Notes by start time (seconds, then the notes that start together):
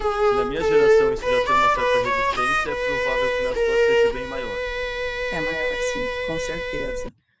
0.00 G#4
0.60 A4
1.22 B4
1.46 D5
1.75 B4
2.04 C#5
2.36 D#5
2.66 B4
3.55 A#4
4.13 B4